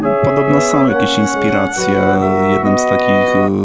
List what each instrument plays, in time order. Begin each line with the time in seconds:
0.00 tuba C#4, trombone G#4, horn C#5, trumpet E5
0.48 tuba B3
0.88 tuba A#3, trombone C#4, trumpet F#5
1.34 tuba G#3
1.75 tuba F#3, trombone F#4, horn B4
2.20 horn A#4, trumpet E5
2.61 tuba B3, horn B4, trumpet D#5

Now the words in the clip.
Podobno są jakieś inspiracje jednym z takich y,